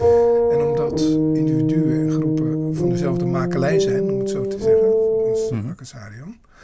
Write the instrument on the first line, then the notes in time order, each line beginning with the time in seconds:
tuba
0.00 A#3
0.91 D#3
2.78 F3
3.68 G3
4.61 A3